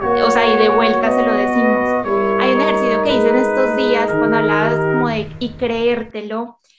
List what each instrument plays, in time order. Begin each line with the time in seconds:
0.00 tuba A#3, trombone F#4, trumpet C#5, horn C#5
1.03 tuba B3, trumpet D#5
1.51 horn B4
2.04 tuba G3, trombone E4, horn A#4, trumpet C#5
2.53 trombone D#4
3.08 tuba G#3, trumpet B4
3.57 horn G#4
4.07 tuba D#3, trumpet A#4
4.60 horn G4